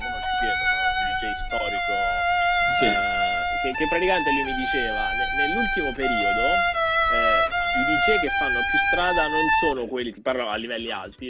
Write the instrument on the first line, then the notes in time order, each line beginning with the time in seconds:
violin
0.00 F#5
1.49 F5
3.74 A5
4.44 G5
6.01 F5
6.74 E5
7.50 F5
8.26 G5
9.02 A5